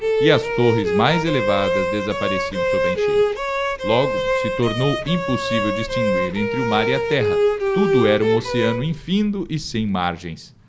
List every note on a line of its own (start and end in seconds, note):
0.00 0.42 A4
0.42 0.84 A#4
0.84 1.05 G#4
1.05 1.25 A#4
1.25 2.09 C5
2.09 2.51 C#5
2.53 2.95 C5
2.95 3.35 G#4
3.35 3.78 C#5
3.78 4.62 C5
4.62 5.04 D#5
5.06 5.88 C#5
5.88 6.30 C5
6.34 7.18 A#4
7.18 7.60 G#4
7.60 8.20 G4
8.20 8.41 A4
8.44 8.86 B4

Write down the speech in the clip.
e as torres mais elevadas desapareciam sob a enchente. Logo, se tornou impossível distinguir entre o mar e a terra. Tudo era um oceano infindo e sem margens.